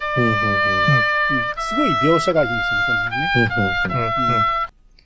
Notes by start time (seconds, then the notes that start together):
0.00 D5
1.56 E5
2.34 F5
3.10 G5
3.49 F5
3.89 E5